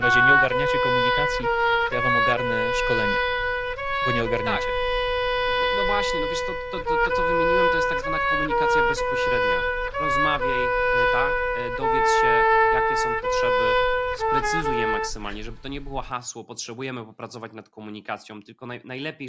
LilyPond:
\new Staff \with { instrumentName = "oboe" } { \time 4/4 \tempo 4 = 127 fis'4 b'2 ais'4 | cis''4 b'2. | cis''4 b'2.~ | b'2~ b'8 ais'8 b'4~ |
b'4 cis''4 ais'4 b'4~ | b'4 cis''4 b'2~ | b'4 a'2. | b'2 a'8 gis'8 a'4 | }